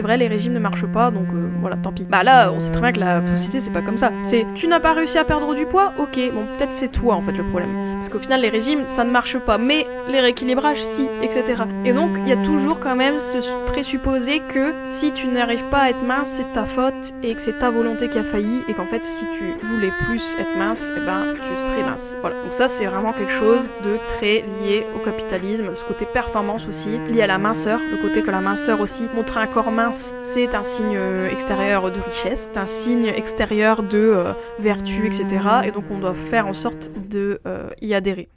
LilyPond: \new Staff \with { instrumentName = "cello" } { \time 4/4 \tempo 4 = 52 f2 e8 f8 g4 | b4 c'4 g4 c'4 | b4 a4 g4 b4 | c'2. d'4 |
e'4 f'8 e'8 d'8 c'8 b4 | c'8 ais8 a4 ais4 dis4 | dis'8 d'8 c'4 b4 c'8 ais8 | a4 ais4 g4 dis4 | }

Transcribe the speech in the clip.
vrai, les régimes ne marchent pas, donc euh, voilà, tant pis. Bah là, on sait très bien que la société, c'est pas comme ça. C'est, tu n'as pas réussi à perdre du poids, ok, bon, peut-être c'est toi en fait le problème. Parce qu'au final, les régimes, ça ne marche pas. Mais les rééquilibrages, si, etc. Et donc, il y a toujours quand même ce présupposé que si tu n'arrives pas à être mince, c'est ta faute et que c'est ta volonté qui a failli et qu'en fait, si tu voulais plus être mince, eh ben, tu serais mince. Voilà. Donc ça, c'est vraiment quelque chose de très lié au capitalisme, ce côté performance aussi, lié à la minceur, le côté que la minceur aussi, montrer un corps mince, c'est un signe euh, extérieur de richesse, c'est un signe extérieur de euh, vertu, etc. Et donc on doit faire en sorte de euh, y adhérer.